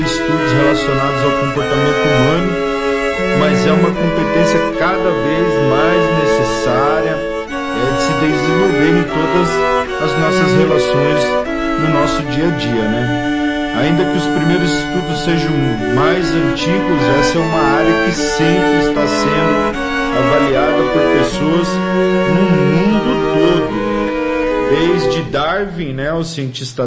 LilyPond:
<<
  \new Staff \with { instrumentName = "violin" } { \time 4/4 \tempo 4 = 76 e''2 fis''4 e''4~ | e''4 d''4 cis''2~ | cis''4. fis''2 e''8~ | e''8 fis''4 d''4 e''4 fis''8~ |
fis''1~ | fis''4. g''8 a''8 g''8 fis''4 | e''4 fis''8 e''8 d''4 cis''4~ | cis''4 dis''4 b'2 | }
  \new Staff \with { instrumentName = "violin" } { \time 4/4 b'4 cis''4 dis''4 cis''4~ | cis''4 b'4 a'2~ | a'4. cis''4 fis'8 gis'8 ais'8 | b'8 cis''4 b'4 a'4.~ |
a'1~ | a'4 b'4 cis''4 a'4 | b'4 cis''4 fis'8 gis'8 ais'4~ | ais'2. gis'8 g'8 | }
  \new Staff \with { instrumentName = "viola" } { \time 4/4 gis'2 a'4 gis'4 | a'4 e'2.~ | e'4. cis'4 d'4 g'8~ | g'8 fis'2 e'4 d'8~ |
d'2.~ d'8 e'8 | fis'8 e'8 d'4 e'4 d'4~ | d'4 cis'4 d'8 e'8 fis'4~ | fis'4 g'4 dis'2 | }
  \new Staff \with { instrumentName = "cello" } { \time 4/4 e'8 dis'8 cis'4 c'4 cis'4 | fis4 gis4 a2~ | a4. ais4 b8 d'8 cis'8 | b8 ais8 fis8 b4 cis'4 d'8~ |
d'4. d2~ d8 | d'8 cis'8 b4 a4 d'4 | gis4 ais4 b4 fis4~ | fis4 dis4 gis8 ais8 b4 | }
>>